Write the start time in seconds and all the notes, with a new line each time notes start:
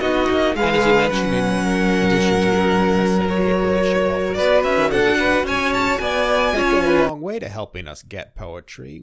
0.00 B3 D#4 F#4 D#5
0.29 A#3
0.54 G#3 G#4 B4 F5
1.09 F#3 C#4 F#5
1.64 A#4
3.27 F#4 C#5
4.34 B3 B4 D5
4.64 C#4 E5
4.90 D4 A4 F#5
5.18 B4
5.43 C#4 C#5 G#5
5.73 A5
5.97 B3 D5 G#5
6.53 C#4 F4 C#5
6.85 B4